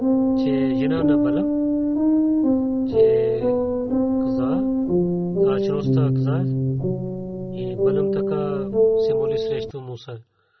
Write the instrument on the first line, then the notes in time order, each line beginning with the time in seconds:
tuba
0.00 C4
0.99 D4
1.95 D#4
2.42 C4
2.92 A3
3.40 B3
3.90 C4
4.88 F3
5.34 G3
5.83 C3
6.81 F#3
7.76 G3
8.72 A3